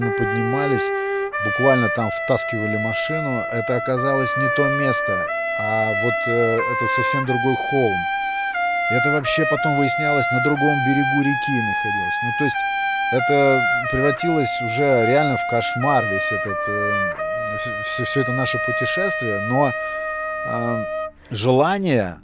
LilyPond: \new Staff \with { instrumentName = "trumpet" } { \time 4/4 \tempo 4 = 91 g'2 d''4 e''4~ | e''2 d''2 | e''2 c''4 g''4~ | g''4 f''4 dis''8 f''4. |
g''4 gis''2 g''4 | f''4 dis''8 f''2~ f''8 | dis''4 d''4 dis''2~ | dis''1 | }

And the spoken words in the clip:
мы поднимались, буквально там втаскивали машину, это оказалось не то место, а вот э, это совсем другой холм. Это вообще потом выяснялось на другом берегу реки находилось. Ну, то есть это превратилось уже реально в кошмар весь этот, э, все, все это наше путешествие, но э, желание